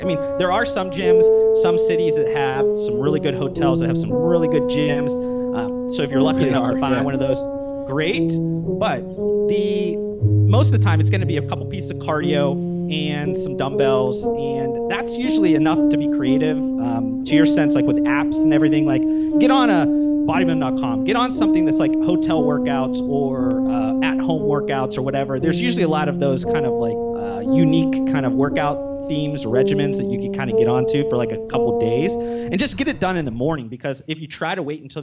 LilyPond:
\new Staff \with { instrumentName = "tuba" } { \time 4/4 \tempo 4 = 59 cis'4 a4. gis8 fis8 e8 | b2 c'4 cis'4 | e8 fis8 gis4 gis,4 cis4 | f4 fis8 gis8 ais4 dis'8 d'8 |
c'4 d'4 dis'4 d'4 | c'4 dis'4 b4 c'4 | gis4 f4 ais4 c'4 | cis'4 g4 a4 ais4 | }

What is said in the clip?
I mean, there are some gyms, some cities that have some really good hotels that have some really good gyms. Uh, so if you're lucky really enough are, to find yeah. one of those, great. But the most of the time, it's going to be a couple pieces of cardio and some dumbbells, and that's usually enough to be creative. Um, to your sense, like with apps and everything, like get on a bodybuilding.com, get on something that's like hotel workouts or uh, at-home workouts or whatever. There's usually a lot of those kind of like uh, unique kind of workout themes or regimens that you could kind of get onto for like a couple days. And just get it done in the morning because if you try to wait until